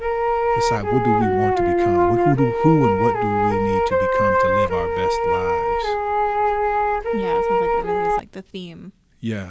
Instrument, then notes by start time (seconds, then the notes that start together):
flute
0.00 A#4
0.82 G#4
1.20 F#4
1.55 F4
2.37 A#4
3.14 G#4
3.50 A#4
3.90 C5
4.69 A#4
5.83 G#4
7.04 A#4
7.83 G#4